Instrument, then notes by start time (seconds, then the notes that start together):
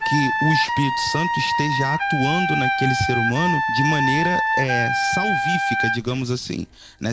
trumpet
0.00 A5
0.67 A#5
1.99 G5
3.34 A5
4.67 G5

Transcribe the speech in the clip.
que o Espírito Santo esteja atuando naquele ser humano de maneira é, salvífica, digamos assim. Né?